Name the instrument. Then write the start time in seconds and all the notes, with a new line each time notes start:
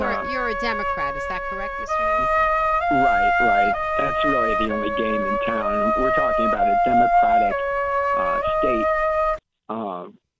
flute
0.01 C#5
1.87 D#5
2.80 F5
3.73 D#5
4.68 C#5
5.62 D#5
6.56 F5
7.50 C#5
8.42 D#5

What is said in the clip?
are uh, you're a Democrat, is that correct, Mr. Hennessy? Right, right. Yeah. That's really the only game in town. We're talking about a Democratic uh, state uh,